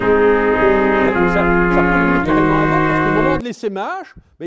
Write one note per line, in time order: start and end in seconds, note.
0.00 0.55 G#3
0.00 1.68 C4
0.00 1.12 D#4
0.00 2.24 G#4
0.60 1.14 G3
1.14 2.22 F3
1.14 2.26 F4
1.68 2.24 C#4
2.22 3.36 D#3
2.22 3.37 D#4
2.22 3.40 F#4
2.22 3.41 C5